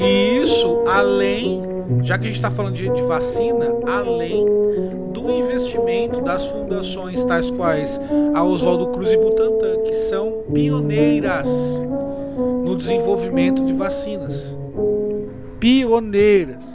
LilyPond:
\new Staff \with { instrumentName = "tuba" } { \time 4/4 \tempo 4 = 126 b4 ais4 b4 fis4 | b,2 b4 ais4 | b8 ais8 gis4 fis4 b4 | ais8. b16 cis'4 fis4 b4 |
cis'4 d'4 b4 a4~ | a2 d4 d'8 cis'8 | b4 cis'4 b4 ais4 | c'4 cis'4 cis4 gis4 | }